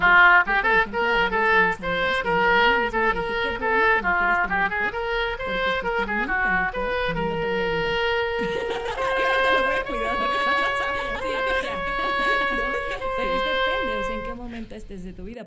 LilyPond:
\new Staff \with { instrumentName = "oboe" } { \time 4/4 \tempo 4 = 134 f'4 g'8 a'8 ais'4 a'4 | c''4 ais'4. a'8 ais'4 | a'4 f'4 g'8 gis'8 ais'4 | c''4 ais'8 gis'8 fis'4 b'4 |
ais'1 | c''2 cis''2~ | cis''4 c''4 cis''2~ | cis''4 c''2. | }